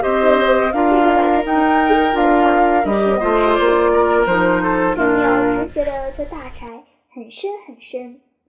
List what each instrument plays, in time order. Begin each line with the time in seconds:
0.00 bassoon C4, clarinet G4, oboe C5, flute D#5
0.72 bassoon D4, clarinet F4, oboe A#4, flute F5
1.43 clarinet D#4, bassoon D#4, flute G5
2.12 bassoon D4, clarinet F4, flute F5
2.84 bassoon G3, clarinet G4, flute D#5
3.19 bassoon A3, clarinet F4, oboe C5
3.54 bassoon A#3, flute D5
3.93 oboe A#4
4.26 bassoon F3, clarinet D#4, flute C5
4.62 oboe A4
4.96 bassoon A#2, clarinet D4, oboe F4, flute A#4